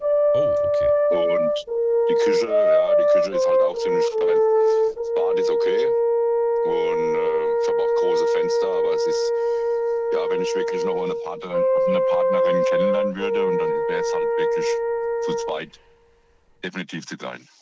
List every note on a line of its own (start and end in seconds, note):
0.00 1.64 D5
1.67 2.47 A#4
2.47 2.87 D#5
2.87 3.28 D5
3.31 3.72 C5
3.73 4.11 A#4
4.11 4.93 A4
4.96 11.50 A#4
11.50 13.15 C5
13.19 15.65 A#4